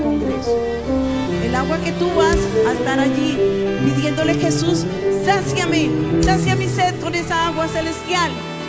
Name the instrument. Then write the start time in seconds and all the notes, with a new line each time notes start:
tuba
0.00 D4
0.23 C4
0.44 A#3
0.86 C4
1.26 F3
2.14 G3
2.52 A3
2.74 B3
2.92 C4
3.35 G3
3.77 C3
4.20 D3
4.62 E3
4.83 F#3
5.01 G3
5.43 C#3
5.65 D#3
6.09 E3
6.45 B2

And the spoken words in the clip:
congreso, el agua que tú vas a estar allí pidiéndole Jesús, sáciame, sacia mi sed con esa agua celestial.